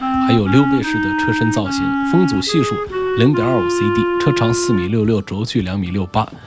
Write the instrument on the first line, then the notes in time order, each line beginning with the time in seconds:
clarinet
0.00 C4
0.43 C#4
0.81 D#4
1.62 C#4
2.46 G#4
2.90 F#4
3.30 F4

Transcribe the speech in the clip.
还有溜背式的车身造型，风阻系数 零点二五 CD，车长四米六六，轴距两米六八，